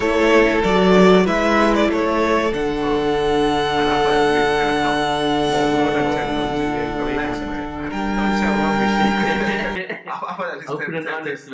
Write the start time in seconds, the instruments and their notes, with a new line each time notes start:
0.00 cello A3, viola E4, violin A4 C#5
0.63 cello F#3, viola F#4, violin D5
1.24 cello G#3, viola E4, violin B4 E5
1.74 violin D5
1.88 cello A3, violin A4 C#5
2.52 cello D3, viola D4, violin F#5
7.89 cello G3, violin A#4 G5